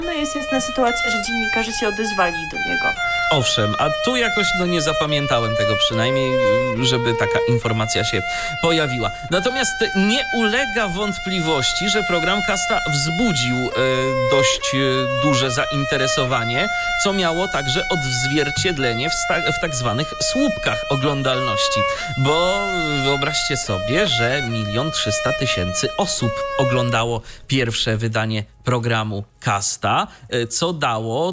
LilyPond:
\new Staff \with { instrumentName = "violin" } { \time 4/4 \tempo 4 = 71 dis''4 f''8 g''8 gis''4 g''8 f''8 | dis''4 f''8 dis''8 d''4 c''4 | ais'4 f''2 g''4~ | g''4 f''2.~ |
f''16 c''4 cis''4 dis''4 f''8.~ | f''16 fis''2 f''4 dis''8.~ | dis''4~ dis''16 cis''8. f''2 | dis''8 f''16 fis''16 dis''2 cis''4 | }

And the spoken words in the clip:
No jest jasna sytuacja, że dziennikarze się odezwali do niego. Owszem, a tu jakoś no, nie zapamiętałem tego przynajmniej, żeby taka informacja się pojawiła. Natomiast nie ulega wątpliwości, że program Kasta wzbudził e, dość e, duże zainteresowanie, co miało także odzwierciedlenie w, sta- w tak zwanych słupkach oglądalności. Bo wyobraźcie sobie, że milion trzysta tysięcy osób oglądało pierwsze wydanie programu Kasta, e, co dało